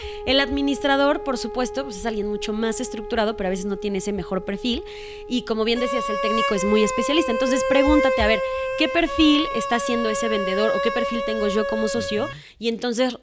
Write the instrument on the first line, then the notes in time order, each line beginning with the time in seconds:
violin
0.00 G#4
5.75 C#5
6.54 C5
9.06 C#5